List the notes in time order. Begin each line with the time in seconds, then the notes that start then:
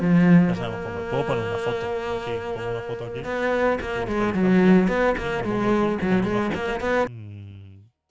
0.00 F3
0.53 A#3
3.24 B3
3.80 A#3
4.07 G#3
4.33 F#3
4.87 B3
5.17 A#3
5.43 G#3
6.01 F#3
6.23 G#3
6.54 A#3
6.80 B3